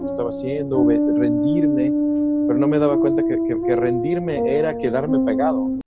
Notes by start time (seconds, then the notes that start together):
0.00 C#4
0.73 D4
2.89 E4
3.61 F4
4.35 A#3
5.07 C4